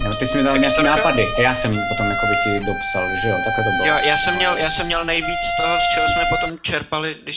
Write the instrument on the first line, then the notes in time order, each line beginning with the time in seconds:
violin
0.00 D#5
1.73 F5
2.62 G5
5.20 F5